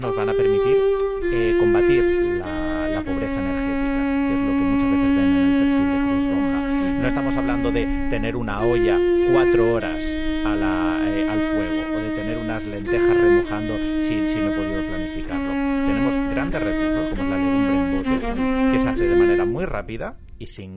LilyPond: \new Staff \with { instrumentName = "viola" } { \time 4/4 \tempo 4 = 98 g'2 f'2 | dis'4 cis'2.~ | cis'1~ | cis'2 f'2 |
dis'1~ | dis'4 f'4 dis'2~ | dis'4 cis'2 dis'4 | cis'4. c'16 ais16 c'4 f'4 | }